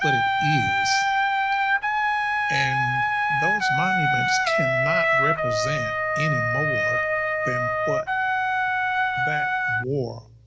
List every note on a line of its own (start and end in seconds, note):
0.00 1.79 G5
1.82 3.60 G#5
3.60 4.46 F#5
4.46 5.35 E5
5.36 8.05 D#5
8.06 9.84 F#5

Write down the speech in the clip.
what it is. And those monuments cannot represent any more than what that war